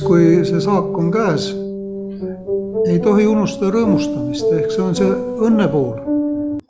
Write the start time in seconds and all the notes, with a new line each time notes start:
0.00 G3
2.19 F#3
2.46 G3
2.72 A3
3.00 B3
3.27 C#4
3.84 D4
4.39 A3
4.94 B3
5.50 C#4
6.05 D4